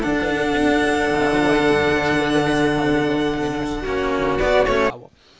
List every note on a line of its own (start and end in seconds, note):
0.00 3.84 D4
0.00 1.10 D4
0.00 3.81 A4
0.00 4.38 F#5
1.10 3.83 D3
3.81 4.39 A#3
3.81 4.39 C#4
3.81 4.90 F#4
4.39 4.66 B3
4.39 4.66 D5
4.66 4.90 A3
4.66 4.90 C#4
4.66 4.90 C#5